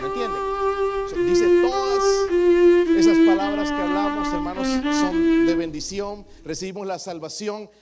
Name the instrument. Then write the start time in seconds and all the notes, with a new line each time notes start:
viola
0.00 G4
1.15 F4
1.72 G4
2.29 F4
2.86 E4
3.39 D4
4.55 C4
4.82 D4
5.11 E4